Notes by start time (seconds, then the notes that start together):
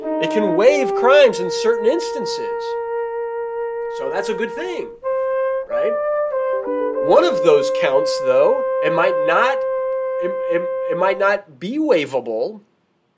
0.01 D#4
0.63 G4
1.23 A#4
5.02 C5
5.70 D5
6.31 C5
6.63 B4
6.94 C5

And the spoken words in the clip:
It can waive crimes in certain instances. So that's a good thing, right? One of those counts, though, it might not it, it, it might not be waivable